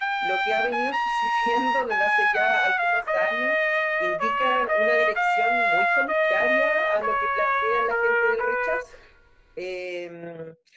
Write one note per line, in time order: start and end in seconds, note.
0.00 0.70 G5
0.71 0.92 G#5
0.92 1.85 A#5
1.89 2.34 G#5
2.34 2.78 F#5
2.78 3.01 F5
3.06 4.19 D#5
4.19 4.66 C#5
4.68 5.14 D#5
5.15 6.07 F5
6.07 7.00 D#5
7.01 7.90 C#5
7.90 8.36 A#4
8.39 8.85 B4